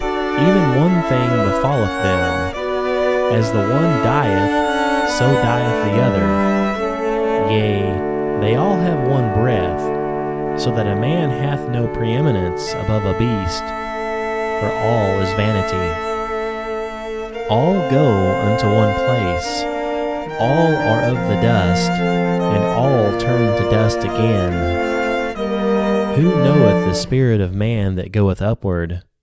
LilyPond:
<<
  \new Staff \with { instrumentName = "violin" } { \time 4/4 \tempo 4 = 71 d''4 e''4 fis''4 d''4 | e''4 fis''2 e''4~ | e''8 d''2.~ d''8~ | d''2. e''4~ |
e''1~ | e''8 f''2.~ f''8 | g''4 f''4. dis''8 d''4~ | d''8 dis''8 f''4 dis''4 d''4 | }
  \new Staff \with { instrumentName = "flute" } { \time 4/4 a'4. b'8 cis''4 b'4~ | b'8 a'4. b'2 | a'4 fis'2.~ | fis'2 a'2~ |
a'1~ | a'8 ais'8 c''2 ais'4~ | ais'2 a'4 f'4~ | f'2 ais'4 a'4 | }
  \new Staff \with { instrumentName = "horn" } { \time 4/4 fis'4 e'4 cis'4 fis'4 | e'4 d'2. | cis'4 a2.~ | a2 fis'4 cis'4~ |
cis'1~ | cis'4 c'2 d'4 | dis'8 d'8 c'8 ais8 c'4 ais4~ | ais4 c'4 ais4 d'4 | }
  \new Staff \with { instrumentName = "cello" } { \time 4/4 d'4 cis'4 ais4 b4 | cis'4 d'8 cis'8 b8 a8 g4 | a4 d2.~ | d2. a4~ |
a1~ | a2. ais4 | dis4 f2 ais,4 | ais4 a4 g4 f4 | }
>>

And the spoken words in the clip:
Even one thing befalleth them. As the one dieth, so dieth the other. Yea, they all have one breath, so that a man hath no preeminence above a beast, for all is vanity. All go unto one place, all are of the dust, and all turn to dust again. Who knoweth the spirit of man that goeth upward,